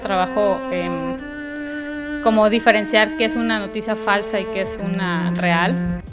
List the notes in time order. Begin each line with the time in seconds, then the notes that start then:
0.00 C4
1.19 D4
2.42 D#4
3.58 A3
4.80 F3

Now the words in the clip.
trabajo eh, como diferenciar qué es una noticia falsa y qué es una real,